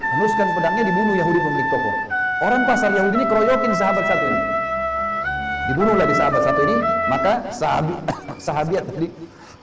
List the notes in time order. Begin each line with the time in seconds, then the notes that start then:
0.00 A5
2.09 F#5
3.13 E5
5.24 F#5
5.79 E5
6.31 D5
6.81 E5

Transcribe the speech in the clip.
henuskan pedangnya dibunuh Yahudi pemilik toko. Orang pasar Yahudi ini keroyokin sahabat satu ini. Dibunuhlah di sahabat satu ini, maka sahabi, sahabiat tadi